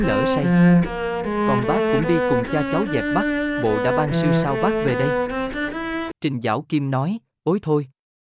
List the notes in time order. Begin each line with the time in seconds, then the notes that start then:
0.02 C4
0.42 F3
0.84 A#3
1.24 G#3
1.62 A3
2.03 B3
2.47 C#4
2.86 D4
3.65 B3
4.10 E3
4.47 A3
4.91 B3
5.30 C4
5.53 D4
5.72 E4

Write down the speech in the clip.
lỡ say. Còn bác cũng đi cùng cha cháu dẹp bắt, bộ đã ban sư sao bác về đây? Trình Giảo Kim nói, ối thôi.